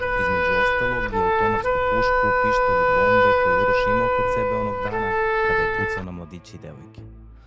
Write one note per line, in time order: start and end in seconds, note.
0.00 1.09 B4
1.12 1.64 A4
1.64 4.91 B4
4.91 6.00 A4